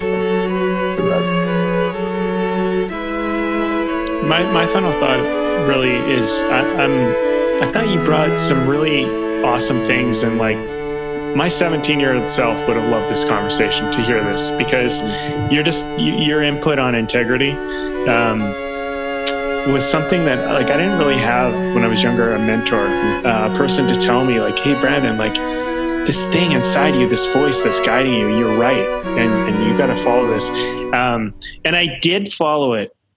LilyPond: <<
  \new Staff \with { instrumentName = "violin" } { \time 4/4 \tempo 4 = 62 cis''2. e''4 | cis''4 d''4 cis''4 b'4 | e''4 cis''2 fis''4~ | fis''1~ |
fis''2. f''4~ | f''4 fis''4 a''4 gis''4 | fis''2. cis''4 | fis''8 e''8 d''4 cis''8 b'4. | }
  \new Staff \with { instrumentName = "violin" } { \time 4/4 a'8 b'8 cis''8 b'8 a'4 b'4~ | b'8 a'4 gis'8 a'2 | gis'4 a'2.~ | a'1~ |
a'2~ a'8 b'8 cis''4~ | cis''2.~ cis''8 b'8 | ais'4 cis''4 b'4 ais'4 | cis''4 b'4 ais'4 fis'4 | }
  \new Staff \with { instrumentName = "viola" } { \time 4/4 fis'4 gis'4. fis'8 e'4~ | e'4 d'4 e'4. d'16 cis'16 | b8 e'2~ e'8 d'4~ | d'1~ |
d'4.~ d'16 e'16 fis'4 gis'4~ | gis'4 cis'4 fis'4. f'8 | fis'4. cis'8 dis'8 e'8 fis'4~ | fis'2 e'8 d'4. | }
  \new Staff \with { instrumentName = "cello" } { \time 4/4 fis4 f4 fis4 gis4 | a4 b4 cis'8 d'8 e'4 | e4 a4 a,4 d4~ | d1~ |
d2 d'4 cis'4~ | cis'4 a8 gis8 fis4 cis'4 | fis4 ais4 b4 fis4 | ais4 b4 fis4 b,4 | }
>>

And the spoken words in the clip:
So, pretty rad. My my final thought really is I, I'm I thought you brought some really awesome things and like my 17 year old self would have loved this conversation to hear this because mm. you're just your input on integrity um, was something that like I didn't really have when I was younger a mentor mm. uh, a person to tell me like hey Brandon like this thing inside you this voice that's guiding you you're right and and you got to follow this um, and I did follow it